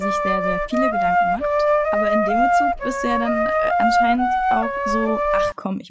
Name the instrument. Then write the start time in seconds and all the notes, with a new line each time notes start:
flute
0.00 D5
0.70 D#5
0.91 F5
1.40 D5
1.84 D#5
2.28 F5
2.79 C#5
3.24 D#5
3.69 F5
4.16 F#5
4.62 C#5
5.05 D5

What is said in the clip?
sich sehr, sehr viele Gedanken macht. Aber in dem Bezug bist du ja dann äh, anscheinend auch so, ach komm, ich